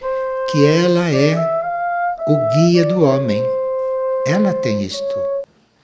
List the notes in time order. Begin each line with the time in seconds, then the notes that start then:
0.01 C5
1.12 D5
1.35 E5
1.62 F5
2.17 E5
2.73 D5
3.00 C#5
3.24 C5
4.90 C#5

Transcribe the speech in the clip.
que ela é o guia do homem. Ela tem isto.